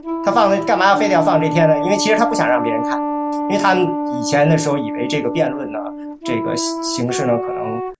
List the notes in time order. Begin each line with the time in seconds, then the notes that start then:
0.00 E4
0.88 D4
6.18 E4
7.03 F#4